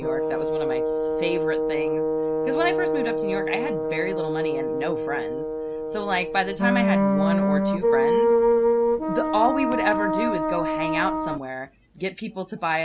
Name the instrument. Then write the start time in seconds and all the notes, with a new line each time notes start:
bassoon
0.00 D#3
6.58 G3
7.81 A#3
8.98 D#4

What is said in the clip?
York. That was one of my favorite things. Because when I first moved up to New York, I had very little money and no friends. So like by the time I had one or two friends, the all we would ever do is go hang out somewhere, get people to buy